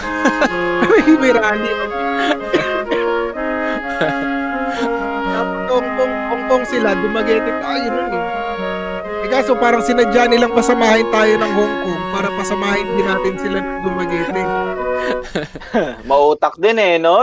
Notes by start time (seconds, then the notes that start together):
0.00 G#3 D#4 G#4 C5
0.46 F3 F4 C#5
0.93 C3 D#4 D#5
1.17 A#4
1.43 G#3 G#4 C5
1.89 C#4 C#5 F5
2.38 G#3 C5 D#5
2.60 F#4
2.84 A#3 F4 A#4 C#5
3.32 C4 D#4 G#4 D#5
3.80 C#4 F5
4.50 C4
4.75 A#3 A#4
4.98 G#3
5.23 F#3 D#5
5.69 G#3 C4 G#4
6.66 C#4 F4 C#5
7.14 C4 D#4 D#5
7.61 C#4 F5
7.86 C4 F4
8.09 A#3 A#4 C#5
8.32 G#3
8.56 F#3 D#5
9.03 G#3 G#4 C5
9.50 C#3 C#5 F5
10.02 C#4
10.25 B3
10.46 A#3 C#4 F#5
10.93 F4 G#5
11.42 C#4
11.87 F#3 F#4 A#5
12.64 G#3
12.86 A#3
13.08 B3
13.33 C#4 G#5
13.81 C#3 F4
14.07 B4
14.28 F#3 F#4 A#4 F#5
14.64 E5
14.75 B3 B4 D#5